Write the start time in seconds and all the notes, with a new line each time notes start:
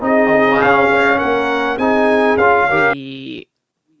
0.00 C4 D#4 G#4 D#5
0.61 C#4 F5
1.17 A#3 A#4 F#5
1.77 C4 D#4 G#4 G#5
2.36 C#4 F4 F5
2.69 G4 A#4